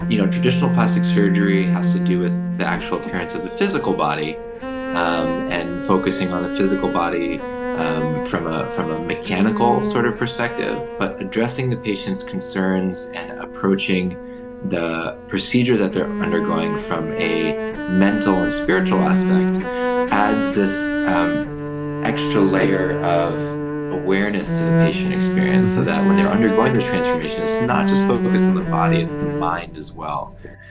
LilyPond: \new Staff \with { instrumentName = "cello" } { \time 4/4 \tempo 4 = 65 f2. ais4~ | ais4 c'4 cis'2 | b4 ais4 gis4 ais4 | b1~ |
b4~ b16 gis4 a4 d'8.~ | d'16 fis4 b8 cis'8 d'4 d8.~ | d2~ d8 e8 fis4 | g8 a8 b8 a8 g8 fis8 e8 d8 | }